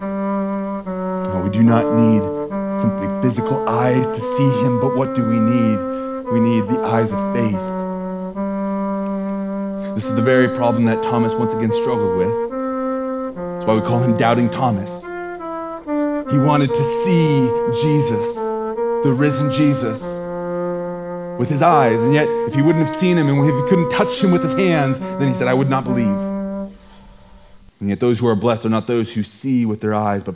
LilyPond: \new Staff \with { instrumentName = "bassoon" } { \time 4/4 \tempo 4 = 72 g4 fis4 d4 g4 | a4 b4 c'4. b8 | a8 g8 fis4 g2 | c'4 a4 ais4 c'4 |
f2 f'8 e'8 d'8 c'8 | ais2 a8 ais8 c'4 | f2 ais4 dis'4 | b4 c'4 fis4 g4 | }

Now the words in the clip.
Now, we do not need simply physical eyes to see him, but what do we need? We need the eyes of faith. This is the very problem that Thomas once again struggled with. That's why we call him Doubting Thomas. He wanted to see Jesus, the risen Jesus, with his eyes. And yet, if he wouldn't have seen him and if he couldn't touch him with his hands, then he said, I would not believe. And yet, those who are blessed are not those who see with their eyes, but